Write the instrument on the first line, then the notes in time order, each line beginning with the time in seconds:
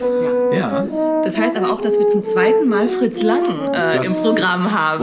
horn
0.00 B3
0.65 C#4
0.90 D#4
1.33 E4
1.54 F#4
1.78 G#4
2.23 A4
2.67 G#4
2.85 F#4
3.14 F4
3.56 C#4
3.78 F#4
4.01 D#4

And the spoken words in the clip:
Ja. Ja. Das heißt aber auch, dass wir zum zweiten Mal Fritz Lang äh, im Programm haben.